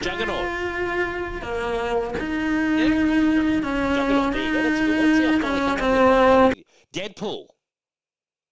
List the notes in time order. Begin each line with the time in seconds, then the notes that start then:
0.03 F4
1.42 A#3
2.19 D#4
3.62 C#4
4.32 D#4
5.42 C#4
5.79 C4